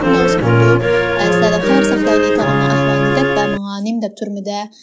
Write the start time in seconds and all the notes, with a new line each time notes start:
0.00 F3 C4 A4 C5
0.22 C#4
0.29 D#4
0.40 A#2 C#4 F4 A#4
0.78 A#3 F4 A#4 C#5
1.20 F3 G#4
1.60 G3 D#4 A#4
2.00 G#3 G#4 C5
2.40 C#3 F4 C#5